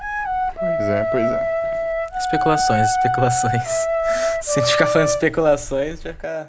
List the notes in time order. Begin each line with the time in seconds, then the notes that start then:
0.00 G#5
0.25 F#5
0.56 E5
2.08 F#5
3.64 E5
4.46 D5